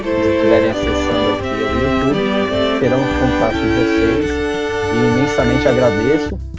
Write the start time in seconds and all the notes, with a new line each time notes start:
0.00 A3 E4 A4 C5
0.71 B3 D4 G4 D5
1.39 C4 E5
2.09 G3 B3 D5
2.47 A3 C4
2.81 B3 D4 G5
3.50 C#4 E4 A4
4.20 D4 F#5